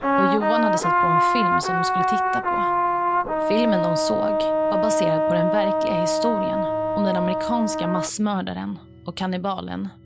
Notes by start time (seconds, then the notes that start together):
0.02 C#4
0.41 D#4
0.81 F4
1.63 F#4
2.44 F4
3.27 D#4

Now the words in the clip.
och Johan hade satt på en film som de skulle titta på. Filmen de såg var baserad på den verkliga historien om den amerikanska massmördaren och kannibalen